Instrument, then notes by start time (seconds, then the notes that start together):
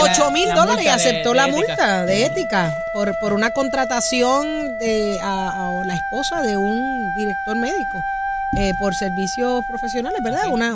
flute
0.00 F5
0.60 E5
5.32 G5
10.02 F#5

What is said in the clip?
que pague tiene- la- 8 mil la dólares y de- aceptó de la ética. multa de ética por, por una contratación de a, a la esposa de un director médico eh, por servicios profesionales, ¿verdad? Una,